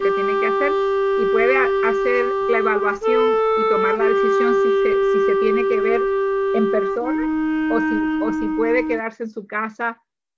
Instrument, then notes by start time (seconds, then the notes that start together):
clarinet
0.00 G4
3.00 A4
3.98 G4
7.00 D#4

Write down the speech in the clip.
que tiene que hacer y puede hacer la evaluación y tomar la decisión si se, si se tiene que ver en persona o si, o si puede quedarse en su casa